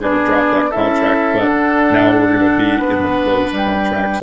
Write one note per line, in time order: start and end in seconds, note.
0.00 0.72 B3
0.00 0.71 D4
0.00 0.70 G#4
0.00 0.71 D5
0.70 1.41 C#4
0.70 1.39 E4
0.70 2.81 A4
0.70 1.40 E5
1.39 4.20 D4
1.39 2.79 D4
1.39 3.51 F#5
2.79 3.49 B3
2.79 4.20 B4
3.52 4.20 G3
3.52 4.20 G5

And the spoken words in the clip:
going to drop that contract, but now we're going to be in the closed contracts,